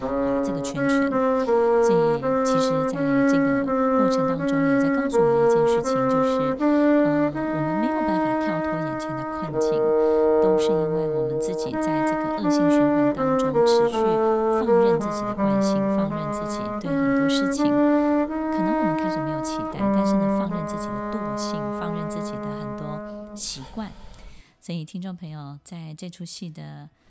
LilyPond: \new Staff \with { instrumentName = "bassoon" } { \time 4/4 \tempo 4 = 82 cis4 cis'8 c'8 ais4 c'4 | cis'4 c'4 cis'4 ais4 | c'4 d'4 dis'2~ | dis'4 dis2. |
dis'4 d'4 c'8 ais8 a4 | ais8 gis8 g4 gis4 cis'4 | d'4 dis'2 g4 | gis1 | }